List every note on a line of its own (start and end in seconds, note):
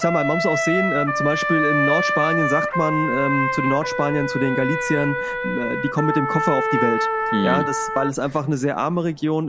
0.00 1.06 E5
1.06 2.70 D5
2.72 3.81 C5
3.81 5.96 B4
5.96 8.14 A4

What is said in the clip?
sag mal, man muss auch sehen, ähm, zum Beispiel in Nordspanien sagt man ähm, zu den Nordspaniern, zu den Galiziern, äh, die kommen mit dem Koffer auf die Welt. Mhm. Ja, das, weil es einfach eine sehr arme Region